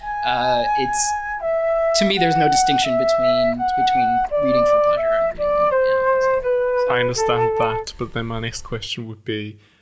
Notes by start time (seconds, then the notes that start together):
0.00 G#5
1.40 E5
2.14 F#5
2.83 E5
3.56 F#5
4.30 D5
4.96 E5
5.38 D5
5.70 C5
6.42 B4
7.16 A4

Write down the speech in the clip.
uh, it's to me, there's no distinction between between reading for pleasure and reading and analyzing. I understand that, but then my next question would be: